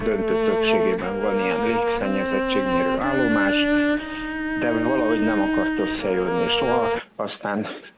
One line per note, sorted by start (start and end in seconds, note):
0.00 0.98 A3
1.02 2.01 A#3
2.01 3.01 C4
3.01 3.98 D4
3.98 5.98 D#4
5.98 6.98 A#3